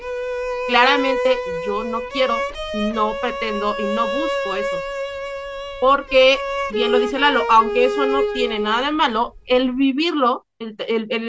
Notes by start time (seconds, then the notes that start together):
0.00 B4
2.10 C#5
2.54 D#5
2.93 C#5
6.07 C5
6.31 C#5
6.72 G#4
7.15 A#4
7.58 G#4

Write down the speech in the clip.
Claramente yo no quiero y no pretendo y no busco eso. Porque, bien lo dice Lalo, aunque eso no tiene nada de malo, el vivirlo, el,